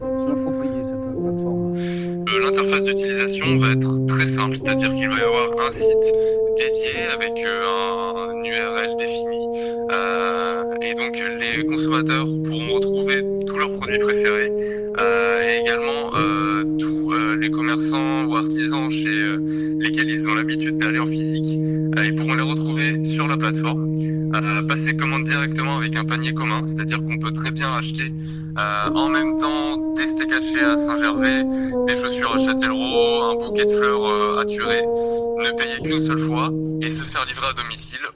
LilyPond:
\new Staff \with { instrumentName = "tuba" } { \time 4/4 \tempo 4 = 52 c'4 f4 g4 c4 | c'8 ais8 a4 ais2~ | ais2 dis4 g4 | gis4 ais4 dis2~ |
dis1~ | dis1~ | dis4 dis'4. d'8 c'8 b8 | c'8 ais8 gis4 ais4 dis4 | }